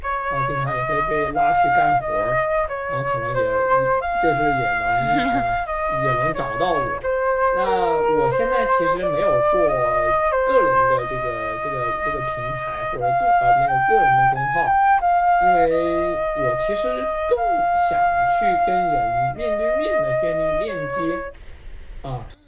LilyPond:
\new Staff \with { instrumentName = "flute" } { \time 4/4 \tempo 4 = 90 cis''4 dis''4 f''4 dis''4 | cis''4 c''4 f''2~ | f''8 dis''4 cis''4 c''4 ais'8~ | ais'8 c''4 d''4 dis''4 c''8~ |
c''8 dis''2. f''8~ | f''8 g''4 gis''8 g''8 f''4 dis''8~ | dis''2 f''2~ | f''4 dis''2 cis''4 | }